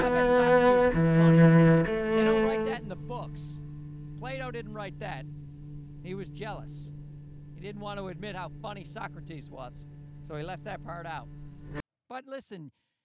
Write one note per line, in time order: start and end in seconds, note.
0.00 0.91 B3
0.94 1.85 E3
1.86 2.72 A3
2.72 11.80 D3